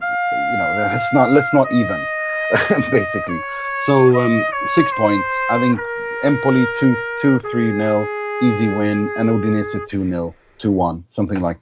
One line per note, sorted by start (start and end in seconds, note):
0.00 1.63 F5
1.63 3.28 D#5
3.28 4.10 C#5
4.12 4.52 D#5
4.52 4.91 C#5
4.91 5.73 C5
5.76 7.41 A#4
7.43 9.90 G#4